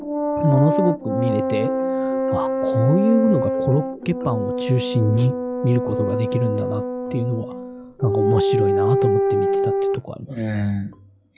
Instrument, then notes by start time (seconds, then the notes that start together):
horn
0.00 D4
0.99 C4
4.00 B3
7.99 G4